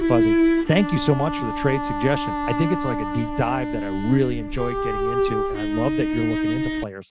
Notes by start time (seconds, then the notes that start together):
0.00 E4
0.66 D4
4.57 G4
5.54 D#4